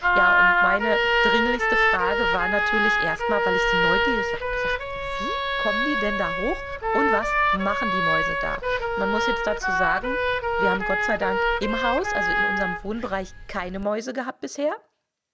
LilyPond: \new Staff \with { instrumentName = "oboe" } { \time 4/4 \tempo 4 = 150 f'2 ais'2 | a'4 ais'4 gis'2 | ais'2. b'4 | cis''1~ |
cis''4 a'4 d''4 cis''4~ | cis''4. b'8 ais'2 | fis'4 b'4 ais'4 gis'4 | ais'4 c''4 gis'2 | }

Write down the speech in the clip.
Ja, und meine dringlichste Frage war natürlich erstmal, weil ich so neugierig war, habe gedacht, wie kommen die denn da hoch und was machen die Mäuse da? Und man muss jetzt dazu sagen, wir haben Gott sei Dank im Haus, also in unserem Wohnbereich, keine Mäuse gehabt bisher